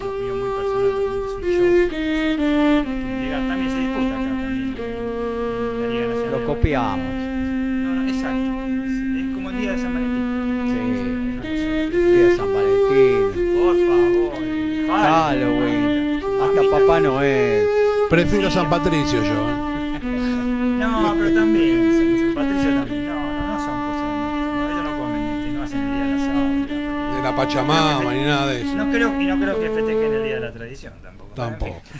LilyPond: \new Staff \with { instrumentName = "viola" } { \time 4/4 \tempo 4 = 63 g'4. f'8 dis'8 d'8 c'4~ | c'4 ais2 c'4~ | c'2 b2 | dis'8 f'8 g'4 f'4 dis'4 |
d'4 g'4 gis'4 d'4~ | d'4 b4 e'4. cis'8 | d'2. cis'4 | d'2 cis'4 a4 | }